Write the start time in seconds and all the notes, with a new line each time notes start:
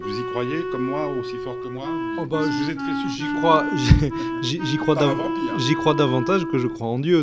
0.00 F#4
1.81 E4
2.29 D4
2.73 C#4
3.17 D4
4.06 E4
4.56 D#4
4.99 E4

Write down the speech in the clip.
Vous y croyez, comme moi, aussi fort que moi Vous, Oh, bah, vous j- êtes fait J'y crois, j'y- crois, j'y davantage que je crois en Dieu.